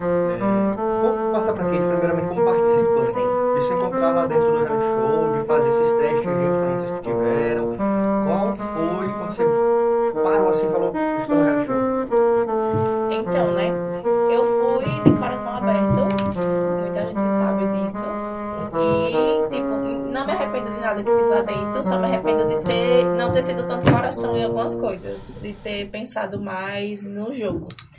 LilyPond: \new Staff \with { instrumentName = "bassoon" } { \time 4/4 \tempo 4 = 77 f8 g8 a4 f4 ais4 | b4 c'8 ais8 a4 ais4 | f4 ais,4 g4 gis4 | ais4 dis4 dis'8 d'8 c'8 ais8 |
a4 f4 ais4 gis4 | g4 f4 g4 gis4 | e8 dis8 cis4 gis4 ais8 gis8 | fis8 dis8 f2 ais,4 | }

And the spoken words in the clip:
né? Vou passar para Kate primeiramente como participante. Sim. De se encontrar lá dentro do reality show, de fazer esses testes de influências que tiveram. Qual foi quando você parou assim e falou, estou no reality show? Então, né? Eu fui de coração aberto. Muita gente sabe disso. E, tipo, não me arrependo de nada que fiz lá dentro. Só me arrependo de ter não ter sido tanto coração em algumas coisas. De ter pensado mais no jogo.